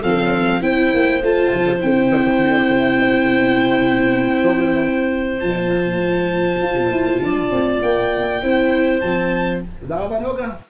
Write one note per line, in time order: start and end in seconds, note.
0.00 0.61 F3
0.00 0.60 C4
0.00 0.60 A4
0.00 0.62 F5
0.60 0.91 C4
0.60 1.20 E4
0.60 7.22 C5
0.60 1.22 G5
0.94 1.21 A#3
1.21 1.51 A3
1.21 1.78 F4
1.21 1.80 A5
1.52 1.82 F3
1.78 5.42 C4
1.78 5.38 E4
1.78 5.40 G5
5.40 6.61 F3
5.40 8.40 F4
5.40 7.80 A5
6.61 6.91 F4
6.91 7.21 E4
7.22 7.50 D4
7.22 8.42 D5
7.50 7.80 C4
7.81 8.42 A#3
7.81 9.00 G5
8.42 9.02 C4
8.42 9.02 E4
8.42 9.62 C5
9.00 9.63 F3
9.00 9.62 C4
9.00 9.60 A5